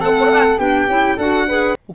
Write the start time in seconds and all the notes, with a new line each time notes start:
0.00 A3 C4 A4 F#5
0.57 B3 D4 G4 G5
0.87 C#4 E4
1.16 D4 F#4 A4 F#5
1.48 G#4 B4